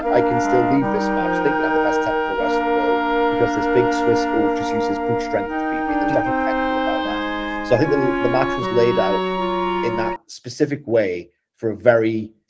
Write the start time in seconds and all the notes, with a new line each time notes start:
0.00 A#3 D4 A#4 F5
0.43 G#3
0.79 G3 D#4 G5
1.19 F3
1.56 D#3
2.37 A#3 D4 F5
5.45 D#4 G5
5.86 D4
6.24 C4 C5
7.03 G#3 G#5
7.79 C#4 F4 C#5
8.59 F#3 F#4 A#5
9.37 F4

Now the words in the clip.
I can still leave this match thinking I'm the best technical wrestler in the world because this big Swiss oaf just uses brute strength to beat me. There was hmm. nothing technical about that. So I think the, the match was laid out in that specific way for a very